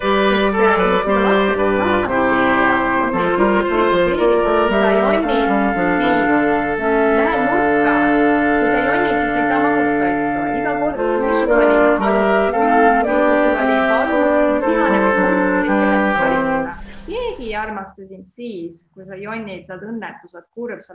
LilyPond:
<<
  \new Staff \with { instrumentName = "flute" } { \time 4/4 \tempo 4 = 115 d''1 | c''1 | d''4 e''4 f''2~ | f''4 e''4 f''2~ |
f''1~ | f''4 c''4 d''4 e''4 | f''4 d''4 e''4 d''4 | c''2 b'4 c''4 | }
  \new Staff \with { instrumentName = "oboe" } { \time 4/4 b'4 a'8 b'8 c''4 b'4 | g'2 a'8 ais'8 c''4 | ais'2 a'2~ | a'1~ |
a'1~ | a'4. g'8 f'4 ais'4 | a'4 g'2. | a'2 g'2 | }
  \new Staff \with { instrumentName = "clarinet" } { \time 4/4 g'4 a'4 g'4. f'8 | e'2 f'2~ | f'4 g'4 cis'4 d'4~ | d'4 cis'4 d'2~ |
d'1~ | d'4 f'8 e'8 d'4 g'4 | c'4 d'4 c'4 d'4 | e'4 d'2 c'4 | }
  \new Staff \with { instrumentName = "bassoon" } { \time 4/4 g4. fis8 g4 g,4 | c2 f8 g8 a8 f8 | ais8 a8 g4 a8 g8 f8 e8 | d4 a4 d2~ |
d1~ | d4 a4 ais4 g4 | a4 b4 c'4 b4 | a8 g8 fis4 g4 e4 | }
>>